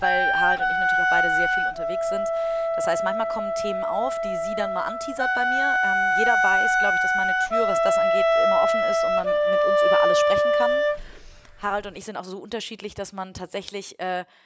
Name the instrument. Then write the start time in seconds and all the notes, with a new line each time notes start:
clarinet
0.00 G5
0.58 F#5
1.73 E5
5.18 F#5
7.49 E5
9.24 D5